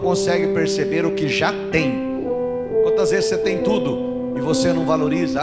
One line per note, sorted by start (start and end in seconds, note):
0.00 1.75 G3
1.75 2.20 C4
2.24 2.69 B3
2.69 3.59 A3
3.59 4.48 B3
4.49 5.38 C4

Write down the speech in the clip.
consegue perceber o que já tem. Quantas vezes você tem tudo e você não valoriza?